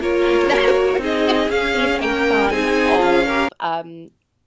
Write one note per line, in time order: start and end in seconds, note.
0.00 0.97 A#3
0.00 0.50 F4
0.00 1.01 A#4
0.00 1.02 C#5
0.50 0.98 F#4
0.97 1.48 C4
0.97 1.48 D#4
0.97 2.01 G#4
1.04 1.50 D#5
1.49 1.99 C#4
1.49 2.50 C#4
1.49 2.00 F5
1.99 2.49 A#3
1.99 2.51 A#4
1.99 2.49 G5
2.49 3.00 C4
2.49 2.98 D#4
2.49 3.26 G#4
2.49 2.99 G#5
2.98 3.49 C#4
2.98 3.23 F4
2.98 3.49 F5
3.26 3.49 G4
3.26 3.49 A#4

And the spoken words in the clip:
No judgment. he's a son of um,